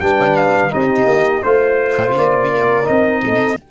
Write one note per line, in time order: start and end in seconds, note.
0.00 0.71 G3
0.00 0.70 D4
0.00 0.72 B4
0.00 0.36 G5
0.36 0.71 F5
0.70 1.05 C4
0.70 1.41 D#4
0.70 1.43 G4
0.70 1.42 D#5
1.05 1.41 A#3
1.42 2.15 A3
1.42 2.84 F4
1.42 2.14 C5
1.42 2.50 C5
2.15 2.87 A#3
2.15 2.86 D5
2.50 3.22 A#4
2.84 3.56 C4
2.84 3.55 D#4
2.84 3.56 D#5
3.23 3.56 A4